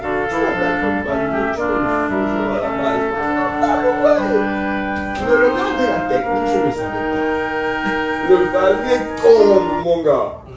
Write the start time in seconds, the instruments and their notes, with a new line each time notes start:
0.00 bassoon D3, clarinet F#4, oboe A4, flute F5
0.29 bassoon E3, clarinet E4
0.53 bassoon F3, clarinet D4
0.80 bassoon G3
1.04 bassoon A3, clarinet C#4, flute E5
1.31 oboe G4
1.55 bassoon A#3, clarinet D4, oboe F4, flute D5
1.83 bassoon A3
2.08 bassoon G3, oboe A#4, flute E5
2.61 bassoon A3, clarinet C#4, oboe A4
3.14 bassoon D3, clarinet D4, flute F#5
4.16 bassoon G3, oboe B4, flute G5
5.18 bassoon C4, clarinet D#4, oboe C5
5.70 bassoon G#3, flute F5
6.22 bassoon A#3, clarinet D4, oboe A#4
6.73 bassoon D#3, clarinet D#4, flute G5
8.80 bassoon D#4
9.08 flute G#5
9.33 bassoon D4, clarinet F4, flute A#5